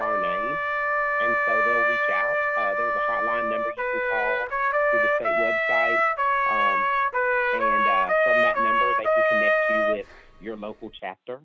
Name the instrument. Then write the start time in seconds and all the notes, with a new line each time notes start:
trumpet
0.00 D5
3.76 B4
4.50 C#5
4.72 D5
5.23 E5
6.17 C#5
7.13 B4
7.59 C#5
8.08 D#5
8.54 C#5
9.04 D#5